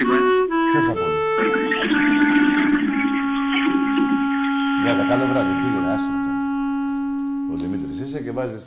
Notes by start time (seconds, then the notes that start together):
0.02 F#4
0.47 E4
0.93 A4
1.88 D4
2.83 C#4